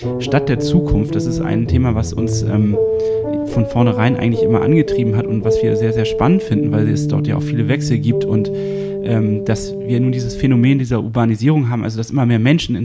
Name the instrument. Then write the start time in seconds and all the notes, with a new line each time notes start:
tuba
0.02 B2
0.25 C#3
0.55 D3
1.08 E3
1.66 E2
2.15 A2
2.72 A3
3.23 D4
3.51 C#4
3.77 B3
4.33 A3
4.85 G3
5.43 A3
6.49 D3
8.09 G3